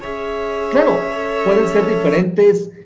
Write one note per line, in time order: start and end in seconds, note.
0.00 2.23 C#4
0.00 1.12 G#4
0.00 2.22 C#5
0.00 2.23 E5
1.12 2.23 A4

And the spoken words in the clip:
Claro, pueden ser diferentes